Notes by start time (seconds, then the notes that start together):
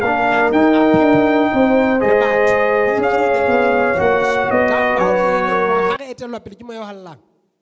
0.00 A#3 D4 A#4 F5
0.51 D#4 G5
1.00 D4
1.52 C4 C5
1.99 G#3 G#4 D#5
2.97 C#4 C#5 F5
3.47 B3
3.96 A#3 F#4 F#5
4.50 B3 D#5
4.74 B4
4.98 F#3 C#5
5.48 A#4